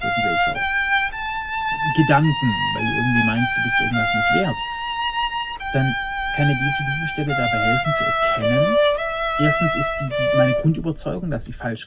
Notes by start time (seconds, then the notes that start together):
0.00 F5
0.54 G5
1.12 A5
2.23 A#5
2.78 G#5
3.35 G5
3.92 F5
4.43 A#5
5.59 G5
7.28 F5
7.84 E5
8.41 D5
8.97 E5
10.10 D5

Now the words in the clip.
irgendwelcher Gedanken, weil du irgendwie meinst, du bist irgendwas nicht wert, dann kann dir diese Bibelstelle dabei helfen zu erkennen, erstens ist die, die, meine Grundüberzeugung, dass ich falsch